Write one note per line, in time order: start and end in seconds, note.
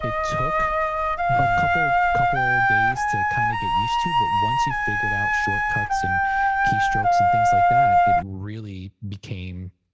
0.00 1.17 D#5
1.17 2.34 F5
2.34 2.93 G5
2.95 3.51 G#5
3.51 4.69 A#5
4.69 5.87 G#5
5.88 7.03 G5
7.03 8.21 F5